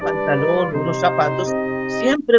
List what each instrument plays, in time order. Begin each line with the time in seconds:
0.00 tuba G3, trombone D4, horn B4, trumpet D5
0.39 trombone D#4
0.56 trombone F4
0.72 tuba C3, trombone D#4, horn G4, trumpet C5
1.45 tuba C4, trumpet D#5